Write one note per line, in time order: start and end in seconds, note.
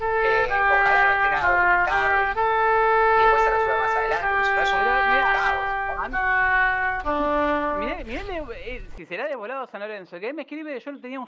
0.00 0.47 A4
0.49 1.41 G4
1.41 1.88 F4
1.90 2.35 G4
2.35 4.21 A4
4.21 6.08 G4
6.12 7.04 F#4
7.04 7.97 D4